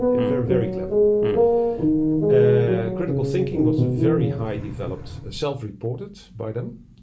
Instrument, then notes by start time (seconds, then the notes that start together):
tuba
0.00 B3
0.48 F#3
0.89 G#3
1.34 A#3
1.79 D#3
2.21 G#3
2.67 F#3
3.07 C#3
3.54 D#3
3.77 B2
3.97 E3
4.18 C#3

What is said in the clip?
They're Mm. very very clever. Uh, critical thinking was very high developed, uh, self-reported by them,